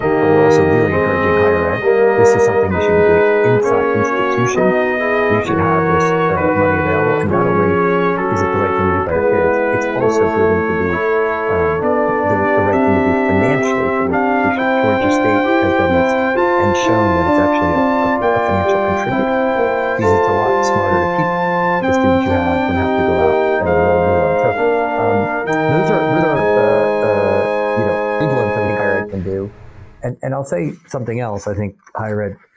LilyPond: <<
  \new Staff \with { instrumentName = "trumpet" } { \time 4/4 \tempo 4 = 66 dis''2. b'4 | cis''4 dis''4 cis''4 b'4 | cis''4 a'4 b'4 cis''4~ | cis''4 d''4 e''4. f''8 |
g''2 a''2 | g''2 a''2 | g''2 f''2 | g''4 gis''2. | }
  \new Staff \with { instrumentName = "horn" } { \time 4/4 g'4 gis'4 ais'4 gis'4~ | gis'8 fis'4 gis'8 ais'4 b'8 a'8 | gis'4 fis'4 e'2 | a'4. g'2~ g'8 |
c''2. d''4~ | d''4 c''2.~ | c''4 g'4 c''4 ais'4~ | ais'4 c''2. | }
  \new Staff \with { instrumentName = "trombone" } { \time 4/4 ais4 c'4 ais4 dis'4 | cis'4 dis'8 e'8 fis'2 | cis'2 b4 a4 | e'4 d'2 c'8 d'8 |
e'8 f'8 g'8 e'8 f'2~ | f'4 e'4 f'2 | c'8 d'8 dis'2 d'4 | dis'1 | }
  \new Staff \with { instrumentName = "tuba" } { \time 4/4 dis4 gis4 g4 gis4 | ais4 b4 e4 dis4 | f4 fis4 gis4 a4~ | a4 b4 c'2~ |
c'8 d'8 e'8 c'8 f'8 e'8 d'8 c'8 | ais8 g8 c'8 ais8 a8 g8 f4 | c'4. ais8 gis4 ais4 | dis4 gis2. | }
>>